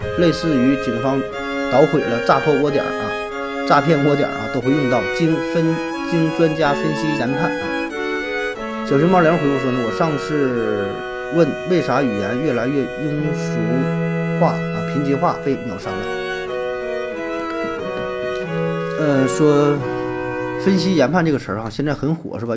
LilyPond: <<
  \new Staff \with { instrumentName = "violin" } { \time 4/4 \tempo 4 = 91 dis''2 f''4 g''4 | gis''4 f''2 fis''4 | gis''2 a''4 gis''4 | fis''4 e''2. |
dis''1 | e''1 | fis''4 dis''4 e''4 dis''4 | cis''2 b'2 | }
  \new Staff \with { instrumentName = "clarinet" } { \time 4/4 c''2 cis''2 | dis''4 cis''2 b'4~ | b'4 cis''2 b'4 | a'8 b'8 cis''2 ais'4 |
b'1~ | b'1 | cis''4 b'4. ais'8 b'4~ | b'4 ais'4 fis'2 | }
  \new Staff \with { instrumentName = "clarinet" } { \time 4/4 gis'2. ais'4 | gis'2. fis'4 | e'2 fis'8 e'8 d'8 e'8 | fis'8 gis'8 a'8 g'8 fis'2~ |
fis'1 | gis'1 | fis'2 e'4 fis'4 | gis'4 fis'8 e'8 dis'2 | }
  \new Staff \with { instrumentName = "double bass" } { \time 4/4 gis2 cis'4 c'8 ais8 | c'4 cis'2 dis'4 | e'8 dis'8 cis'8 b8 a4 b8 cis'8 | d'4 a4 ais4 fis4 |
b1 | e1 | ais4 b8 ais8 gis4 fis4 | e4 fis4 b,2 | }
>>